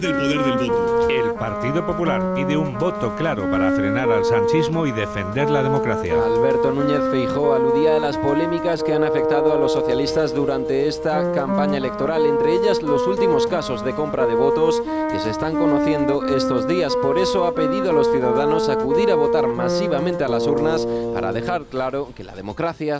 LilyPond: \new Staff \with { instrumentName = "bassoon" } { \time 4/4 \tempo 4 = 89 cis'8 c'8 ais4 gis4 fis4 | gis4 cis'4 ais4 gis4 | a4 ais4 c'4 ais4 | dis'4 dis2.~ |
dis8 f8 g8 gis8 ais4 b8 ais8 | gis4 ais4 dis'4 d'4 | c'4 b4 c'8 ais8 a4 | ais4 f4 ais,2 | }